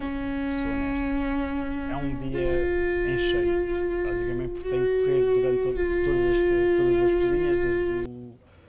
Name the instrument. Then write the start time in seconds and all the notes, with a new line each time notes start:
viola
0.00 C#4
2.33 F4
4.63 F#4
5.76 F4